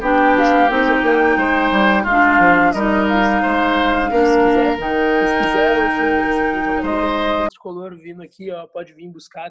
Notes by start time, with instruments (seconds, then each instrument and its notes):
0.00 bassoon B3, clarinet D4, oboe G4, flute G5
0.38 flute F5
0.69 bassoon C4, clarinet D#4, flute G5
1.02 bassoon A#3
1.36 bassoon G#3, oboe C5
1.71 bassoon G3
2.03 bassoon G#3, oboe F4, flute F5
2.11 clarinet D4
2.38 bassoon F3
2.72 bassoon G3, clarinet D#4, oboe A#4, flute D#5
3.08 flute F5
3.41 bassoon G#3, oboe C5
4.10 bassoon A#3, clarinet D4, oboe A#4
4.78 bassoon D#3, clarinet D#4, flute G5
6.82 bassoon G#3, oboe C5, flute D#5